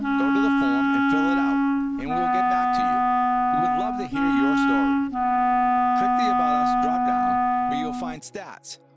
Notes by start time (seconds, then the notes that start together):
0.00 C#4
2.06 B3
4.10 C#4
5.10 B3